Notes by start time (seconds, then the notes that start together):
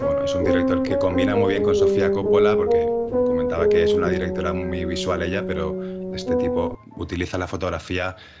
0.00 C#4
0.45 C4
0.89 C#4
1.13 C4
1.33 A#3
1.55 G#3
1.76 G3
2.23 G#3
2.66 A#3
3.11 B3
3.58 G#3
4.03 F#3
6.26 B3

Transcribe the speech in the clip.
Bueno, es un director que combina muy bien con Sofía Coppola porque comentaba que es una directora muy visual ella, pero este tipo utiliza la fotografía